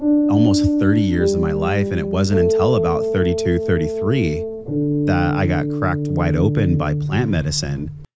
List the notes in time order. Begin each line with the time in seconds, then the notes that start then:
0.00 D4
1.17 G3
2.30 A3
4.67 D3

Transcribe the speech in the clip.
almost 30 years of my life. And it wasn't until about 32, 33 that I got cracked wide open by plant medicine